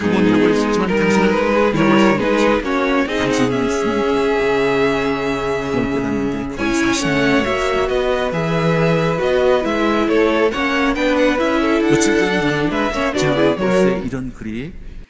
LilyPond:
<<
  \new Staff \with { instrumentName = "violin" } { \time 4/4 \tempo 4 = 137 gis'2 ais'4 b'4 | cis''4 b'4 cis''4 dis''8 fis''8 | e''1~ | e''2. gis''4 |
fis''4 e''4 dis''4 e''4~ | e''4 dis''4 e''4 cis''4 | fis''4 g''8 fis''8 e''4 fis''4~ | fis''4 e''4 d''4 cis''4 | }
  \new Staff \with { instrumentName = "violin" } { \time 4/4 dis'2 ais'4. gis'8 | ais'4 gis'4 fis'4 gis'4~ | gis'1~ | gis'2. cis''4~ |
cis''2 b'2~ | b'2. a'4 | cis''4 b'4. a'4.~ | a'4 b'8 cis''8 fis'8 gis'8 ais'4 | }
  \new Staff \with { instrumentName = "viola" } { \time 4/4 b2 dis'2 | e'4 dis'4 cis'4 dis'4 | cis'1~ | cis'2. e'4 |
cis'4 fis'2 gis'4~ | gis'4 fis'4 e'2 | cis'4 d'4 e'2 | d'4. cis'8 d'8 e'8 fis'4 | }
  \new Staff \with { instrumentName = "cello" } { \time 4/4 gis,4 gis4 g4 gis4 | g4 gis4 ais4 c'4 | cis'2 cis2~ | cis2. cis'4 |
a4 ais4 b4 e4~ | e4 b4 gis4 a4 | ais4 b4 cis'4 d'4~ | d'4 gis8 ais8 b4 fis4 | }
>>